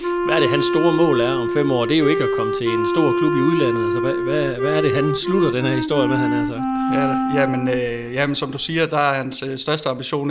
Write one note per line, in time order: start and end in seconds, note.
0.00 1.96 F4
1.97 2.62 G4
2.62 4.55 F4
4.55 5.20 G4
5.21 5.54 F4
5.56 5.87 D#4
5.87 6.52 D4
6.52 7.83 C4